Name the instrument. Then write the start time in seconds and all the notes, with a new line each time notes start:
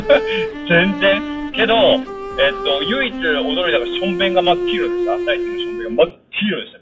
viola
0.00 A4
0.52 D4
1.52 C4
2.05 G4
3.09 C4
3.60 F4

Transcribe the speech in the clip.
全然。けど、えっと、唯一驚いたのが、しょんべんが真っ黄色でした。朝一のしょんべんが真っ黄色でした。